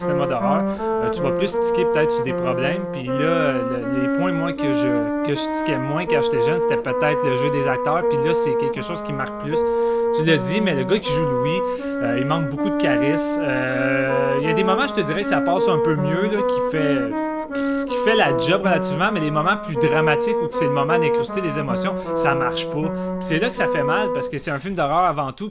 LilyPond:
\new Staff \with { instrumentName = "bassoon" } { \time 4/4 \tempo 4 = 79 f8 g8 a8 f8 ais4 f4 | c'4 cis'4 d'4 dis'4 | ais4 b4. ais4 gis8~ | gis8 ais4 fis4 b4 cis'8~ |
cis'8 d'4. cis'8 b8 a8 gis8 | cis'8 ais8 fis8 b8 cis'8 dis'8 cis'8 b8 | e8 fis8 gis4 ais4 b8 ais8 | gis8 fis8 e4 fis4 b4 | }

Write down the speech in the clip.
cinéma d'horreur, euh, tu vas plus sticker peut-être sur des problèmes. Puis là, les points, moi, que je, que je moins quand j'étais jeune, c'était peut-être le jeu des acteurs. Puis là, c'est quelque chose qui marque plus. Tu l'as dit, mais le gars qui joue Louis, euh, il manque beaucoup de charisme. Il y a des moments, je te dirais, ça passe un peu mieux, là, qui fait qui fait la job relativement, mais les moments plus dramatiques où c'est le moment d'incruster des émotions, ça marche pas. Puis c'est là que ça fait mal parce que c'est un film d'horreur avant tout